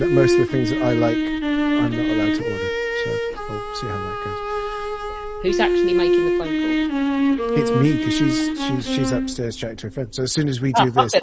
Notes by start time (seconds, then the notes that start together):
0.00 F4
0.48 D#4
1.41 D4
1.91 D#4
2.39 A#4
3.35 G#4
5.48 F4
6.44 D#4
6.89 C#4
7.37 A#3
7.84 D#4
8.56 C#4
8.85 C4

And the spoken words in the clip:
that most of the things that I like, I'm not allowed to order. So we'll see how that goes. Who's actually making the phone call? It's me because she's she's she's upstairs chatting to her friend. So as soon as we Oh, do fuck this.